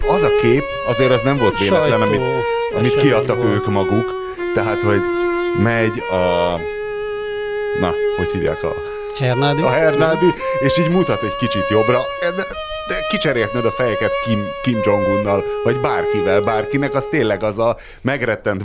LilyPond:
\new Staff \with { instrumentName = "violin" } { \time 4/4 \tempo 4 = 110 gis'4 cis''4. b'16 ais'16 b'4 | ais'4 gis'4 fis'2 | f'2. ais'4 | gis'1~ |
gis'4 ais'4 gis'8 ais'8 c''4 | cis''2. dis''4~ | dis''8 cis''2~ cis''8 c''4 | gis'1 | }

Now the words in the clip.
Az a kép, azért az nem volt véletlen, Sajtó amit, amit kiadtak volt. ők maguk. Tehát, hogy megy a... Na, hogy hívják a... Hernádi. a Hernádi, és így mutat egy kicsit jobbra, de, de kicserélhetned a fejeket Kim, Kim Jong-unnal, vagy bárkivel, bárkinek, az tényleg az a megrettent,